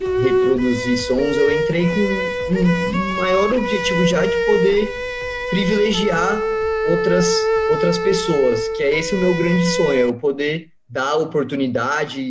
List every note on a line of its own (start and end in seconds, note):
0.00 0.58 F#4
0.58 1.17 B4
1.18 1.77 A#4
1.78 2.53 B4
2.54 2.65 A#4
2.65 2.93 B4
2.93 3.52 C#5
3.57 4.14 B4
4.14 4.73 A#4
4.76 5.93 B4
5.93 8.90 A4
8.92 10.10 B4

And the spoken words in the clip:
reproduzir sons, eu entrei com um, maior objetivo já de poder privilegiar outras outras pessoas, que é esse o meu grande sonho, eu poder dar oportunidade,